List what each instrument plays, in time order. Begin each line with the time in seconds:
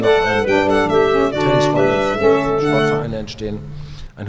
0.00 tuba A3, saxophone A4, clarinet D5, violin F#5
0.23 clarinet C5
0.43 tuba G3, saxophone D4, clarinet B4, violin G5
0.67 clarinet A4, violin F#5
0.88 tuba A3, clarinet G4, violin E5
1.10 saxophone C#4
1.31 tuba D3, saxophone D4, clarinet F#4, violin D5
1.75 tuba G3, clarinet B4, violin E5
2.17 tuba A3, saxophone C#4, clarinet A4
2.59 tuba D3, saxophone A3, violin F#5